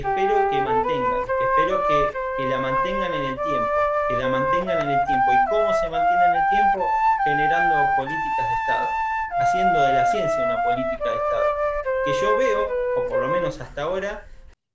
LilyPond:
\new Staff \with { instrumentName = "flute" } { \time 4/4 \tempo 4 = 142 g'4. a'8 b'4 c''4 | d''4 c''2. | d''2 c''4 e''8 f''8 | g''4 e''4 f''4 g''4 |
a''4 g''2 a''4~ | a''2 f''2 | e''4 f''8 e''8 d''2 | c''2 b'4 c''4 | }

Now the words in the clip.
espero que mantengan, que espero que, que la mantengan en el tiempo, que la mantengan en el tiempo. ¿Y cómo se mantiene en el tiempo? Generando políticas de Estado, haciendo de la ciencia una política de Estado. Que yo veo, o por lo menos hasta ahora,